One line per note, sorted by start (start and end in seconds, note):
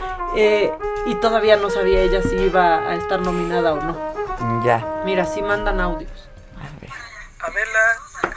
0.00 0.18 F#4
0.18 0.39 F4
0.43 0.79 D#4
0.79 1.62 G#4
1.66 2.50 A#4
2.52 3.51 G#4
3.51 3.72 A#4
3.73 3.94 F#4
3.94 4.15 D#4
4.15 4.25 G#4
4.27 4.37 F#4
4.38 4.79 F4
4.79 6.04 D#4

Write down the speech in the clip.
eh, y todavía no sabía ella si iba a estar nominada o no. Ya. Mira, sí mandan audios. Adela,